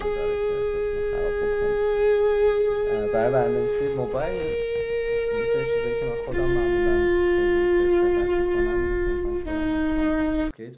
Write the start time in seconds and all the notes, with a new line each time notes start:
0.00 G#4
4.20 A#4
6.32 F4
9.44 D#4